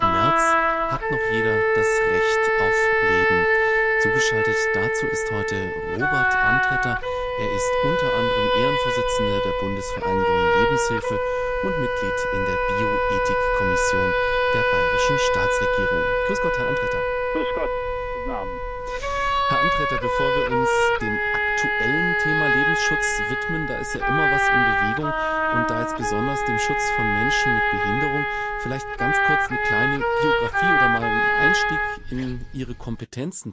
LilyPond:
\new Staff \with { instrumentName = "oboe" } { \time 4/4 \tempo 4 = 60 e'4 a'2.~ | a'2 fis'4 b'4~ | b'2 ais'4 b'4~ | b'1~ |
b'2. cis''4 | b'8 ais'8 gis'2. | g'4 dis'4 gis'2~ | gis'4 g'8 gis'8 ais'8 g'8 gis'4 | }